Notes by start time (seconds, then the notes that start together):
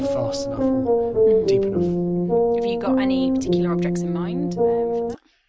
0.00 C#4
0.57 C4
0.85 A#3
1.14 A3
1.44 G3
1.74 F3
2.29 A#3
2.85 C4
3.47 F3
4.56 A#3